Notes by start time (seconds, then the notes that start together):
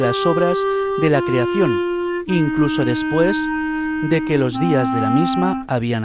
0.00 G4
1.12 F4
2.25 D#4
4.50 C4